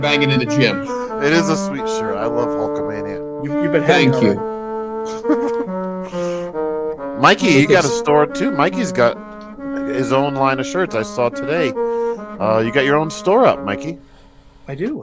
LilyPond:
\new Staff \with { instrumentName = "bassoon" } { \time 4/4 \tempo 4 = 138 a4 d'8 cis'8 b8 a8 g4 | a4 d2. | d'4 ais4 a2 | ais4 fis4 f4 dis4 |
cis4 fis8 gis8 ais8 b8 cis'4 | fis4 gis4 cis'2~ | cis'4 gis4 cis'8 c'8 ais4 | gis8 fis8 gis2 cis4 | }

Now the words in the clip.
banging in the gym. It is a sweet shirt. I love Hulkamania. You've, you've been hanging Thank you. Already. Mikey, you got a store too. Mikey's got his own line of shirts. I saw today. Uh, you got your own store up, Mikey. I do